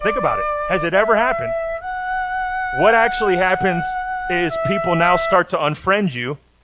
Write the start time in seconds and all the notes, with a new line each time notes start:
0.00 D5
0.92 E5
1.80 F#5
4.49 E5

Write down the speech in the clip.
Think about it. Has it ever happened? What actually happens is people now start to unfriend you.